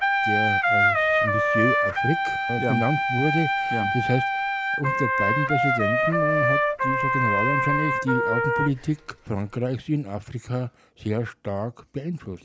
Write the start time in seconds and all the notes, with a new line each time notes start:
0.00 G5
0.62 F5
0.94 D#5
1.26 D5
1.95 G5
4.83 C5
5.48 F5
5.79 D#5
6.11 D5
6.79 C5
8.07 A#4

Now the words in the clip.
der als Monsieur Afrique ja. benannt wurde. Das heißt, unter beiden Präsidenten hat dieser General anscheinend die Außenpolitik Frankreichs in Afrika sehr stark beeinflusst.